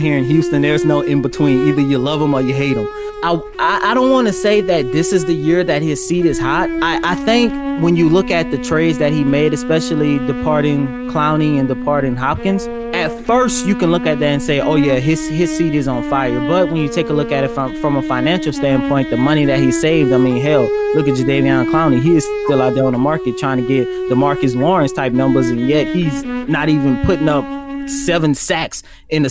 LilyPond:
\new Staff \with { instrumentName = "viola" } { \time 4/4 \tempo 4 = 68 f'4. fis'8 gis'2 | fis'2. e'4 | cis'4 b2.~ | b2 ais4 b4~ |
b8 cis'8 dis'4 d'4 ais4 | dis'4 cis'8 dis'8 e'8 fis'8 gis'4 | e'4 gis'4 fis'2~ | fis'8 e'8 dis'8 cis'16 b16 cis'2 | }